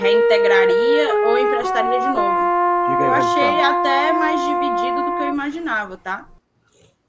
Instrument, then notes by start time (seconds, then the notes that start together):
trombone
0.00 A#4
1.07 G#4
1.62 F#4
2.16 F4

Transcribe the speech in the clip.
reintegraria ou emprestaria de novo. Diga eu achei até mais dividido do que eu imaginava, tá?